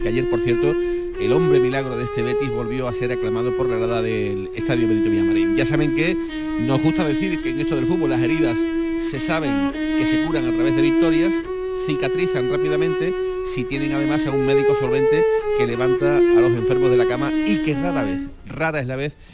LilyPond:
\new Staff \with { instrumentName = "viola" } { \time 4/4 \tempo 4 = 105 f'2 fis'4 gis'4~ | gis'4 fis'2. | e'2. dis'4~ | dis'4 e'2. |
dis'8 cis'8 dis'4 e'2 | fis'1 | dis'4 gis'4 a'4 gis'8 fis'8 | f'4 fis'4 dis'4 cis'4 | }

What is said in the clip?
que ayer, por cierto, el hombre milagro de este Betis volvió a ser aclamado por la grada del Estadio Benito Villamarín. Ya saben que nos gusta decir que en esto del fútbol las heridas se saben que se curan a través de victorias cicatrizan rápidamente si tienen además a un médico solvente que levanta a los enfermos de la cama y que rara vez, rara es la vez